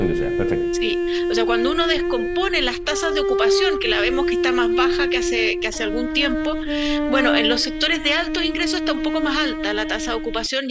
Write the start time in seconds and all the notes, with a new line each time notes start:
0.00 F4
2.87 G4
3.82 F4
5.74 D#4
6.66 D4
7.60 D#4